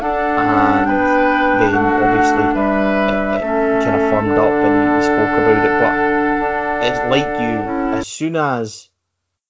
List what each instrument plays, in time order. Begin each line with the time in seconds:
0.00 bassoon D4, clarinet D4, oboe A4, flute F#5
0.46 bassoon C#4
0.85 bassoon B3, oboe B4, flute G5
1.69 bassoon A3, oboe F#4, flute F#5
2.54 bassoon G3, oboe B4, flute E5
3.41 bassoon A3, clarinet C#4, oboe A4
4.23 bassoon D3, clarinet D4, flute F#5
6.39 bassoon D4
7.63 bassoon C#4, clarinet E4